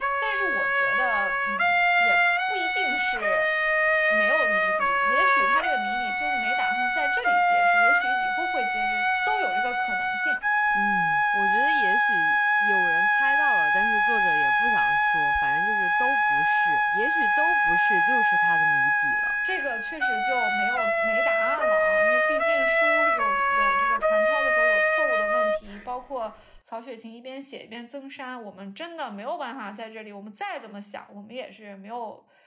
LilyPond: \new Staff \with { instrumentName = "trumpet" } { \time 4/4 \tempo 4 = 75 cis''2 f''4 fis''4 | dis''2 cis''4 fis''4~ | fis''4 f''4 fis''2~ | fis''4 gis''2.~ |
gis''1~ | gis''1~ | gis''4 fis''4 e''4 dis''4 | e''4 cis''4 dis''2 | }